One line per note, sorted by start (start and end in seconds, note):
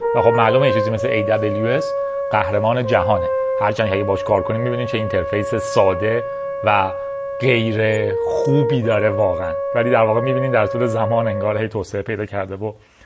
0.00 0.45 A#4
0.45 0.93 C5
0.95 2.82 C#5
2.82 3.77 C5
3.77 7.81 C#5
7.86 8.81 A#4
8.81 11.67 C#5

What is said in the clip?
و خب معلومه یه چیزی مثل AWS قهرمان جهانه. هرچند اگه باش کار کنیم می‌بینین چه interface ساده و غیر خوبی داره واقعا. ولی در واقع می‌بینین در طول زمان انگار هی توسعه پیدا کرده و